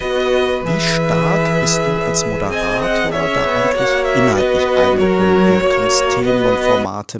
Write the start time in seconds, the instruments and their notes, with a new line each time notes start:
0.00 cello B3, viola F#4, violin B4 D#5
0.63 cello E3, viola G#4, violin E5
2.48 cello C4, violin D#5 G#5
2.82 violin F#5
3.11 cello C#4, violin C#5 E5
3.43 cello B3
3.74 cello A#3, viola F#4, violin F#5
4.04 violin E5
4.34 cello B3, violin B4 D#5
4.98 cello F#3, violin A#4 C#5
5.61 cello A#3, violin C#5
6.23 cello B3, violin B4 D#5